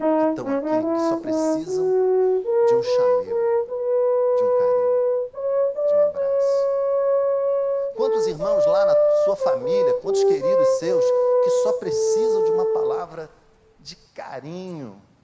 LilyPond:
\new Staff \with { instrumentName = "horn" } { \time 4/4 \tempo 4 = 147 dis'4 cis'8 dis'8 e'4 dis'4 | fis'2 ais'4 b'4 | ais'4 b'2.~ | b'4 cis''4 d''4 cis''4~ |
cis''2.~ cis''8 a'8~ | a'8 d''2~ d''8 c''8 b'8~ | b'8 g'4 c''4 b'4.~ | b'4 a'2. | }